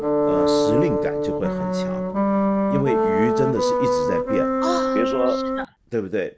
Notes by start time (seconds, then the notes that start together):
0.00 D3
1.42 F#3
2.13 G3
2.84 A3
3.54 B3
4.24 C4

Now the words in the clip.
呃时令感就会很强，因为鱼真的是一直在变，啊，比如说，对不对？